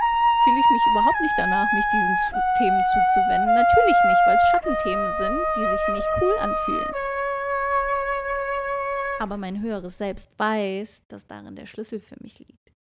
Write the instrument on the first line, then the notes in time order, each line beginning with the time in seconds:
flute
0.00 A#5
1.14 G#5
2.32 F#5
3.46 F5
4.62 D#5
6.92 C#5